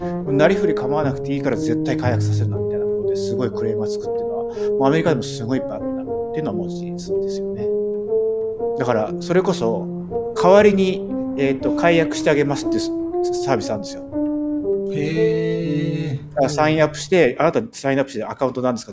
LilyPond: \new Staff \with { instrumentName = "tuba" } { \time 4/4 \tempo 4 = 119 f8 g8 gis4 cis4 dis4 | gis,4 gis4 g4 gis4 | ais4 gis4 cis4 cis'8 c'8 | ais4 f4 g4 gis4 |
a4 ais4 f2 | ais8 a8 g4 c'4 d'4 | dis'4 e'4 f'4 cis'4 | d'4 g4 a4 d4 | }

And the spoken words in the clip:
なりふり構わなくていいから絶対解約させるなみたいなことですごいクレームがつくっていうのはもうアメリカでもすごいいっぱいあったっていうのはもう事実ですよねだからそれこそ代わりに、えー、と解約してあげますっていうサービスあるんですよへえ。サインアップして、あなたサインアップしてアカウントなんですか？